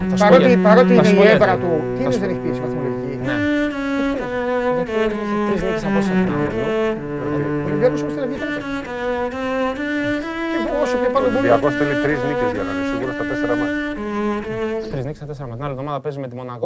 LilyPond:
\new Staff \with { instrumentName = "cello" } { \time 4/4 \tempo 4 = 129 fis2. b,4~ | b,2. d'4 | cis'4 b4. a8 gis4 | a8 g8 fis8 d8 a4 d4~ |
d2 d'8 cis'8 b4 | c'4 d'4 e'4 b4 | cis'4 d'4 b4 cis'4 | d'2 gis4 a4 | }